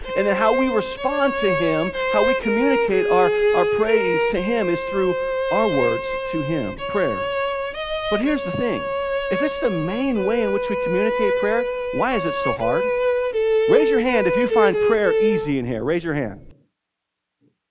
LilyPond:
\new Staff \with { instrumentName = "violin" } { \time 4/4 \tempo 4 = 124 c''2 cis''2 | c''4 ais'4 gis'2 | ais'4 c''2.~ | c''2 cis''2 |
dis''4 cis''2.~ | cis''4 b'2.~ | b'4 cis''4 b'4. a'8~ | a'4 b'4 a'8 gis'8 a'4 | }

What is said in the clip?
And then how we respond to Him, how we communicate our, our praise to Him is through our words to Him, prayer. But here's the thing. If it's the main way in which we communicate prayer, why is it so hard? Raise your hand if you find prayer easy in here. Raise your hand.